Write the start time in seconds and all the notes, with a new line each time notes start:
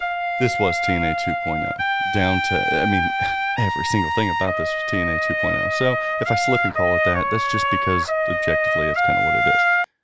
0.00 F5
1.78 G5
3.56 A#5
4.46 D#5
6.24 F5
6.74 D#5
7.14 C#5
8.07 D#5
8.95 F5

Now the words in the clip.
this was TNA 2.0 oh, down to I mean every single thing about this was TNA 2.0. oh. So if I slip and call it that, that's just because objectively that's kind of what it is.